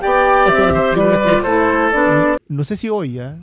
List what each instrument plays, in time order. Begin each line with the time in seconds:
0.00 bassoon B3, clarinet G4, oboe D5, flute G5
0.47 bassoon C4, flute E5
0.73 oboe C5
0.95 bassoon G3, oboe B4, flute D5
1.23 clarinet F4
1.42 bassoon A3, clarinet E4, oboe A4, flute C5
1.91 bassoon B3, clarinet D4, flute D5